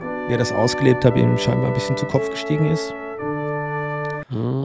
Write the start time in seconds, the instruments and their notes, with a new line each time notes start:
0.00 tuba B3, trombone D4, horn F#4, trumpet D5
1.06 tuba G3, horn B4, trumpet E5
2.12 tuba A3, trombone C#4, horn A4
3.17 tuba D3, trombone D4, trumpet D5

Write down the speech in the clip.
wie er das ausgelebt hat, ihm scheinbar ein bisschen zu Kopf gestiegen ist. Hm.